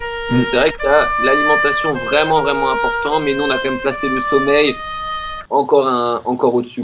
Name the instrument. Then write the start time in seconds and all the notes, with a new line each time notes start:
oboe
0.00 A#4
0.79 D5
1.94 C5
2.35 A#4
3.10 C5
3.90 D5
4.65 D#5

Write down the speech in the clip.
Mm. C'est vrai que l'alimentation vraiment, vraiment important, mais nous, on a quand même placé le sommeil encore, un, encore au-dessus.